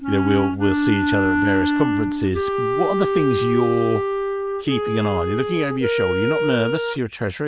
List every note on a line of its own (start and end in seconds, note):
0.00 0.57 C#4
0.57 2.32 D4
2.32 4.64 G4
4.64 5.80 G#4
5.80 6.96 A#4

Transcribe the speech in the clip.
You know, we'll we'll see each other at various conferences. What are the things you're keeping an eye on? You're looking over your shoulder. You're not nervous. You're a treasurer.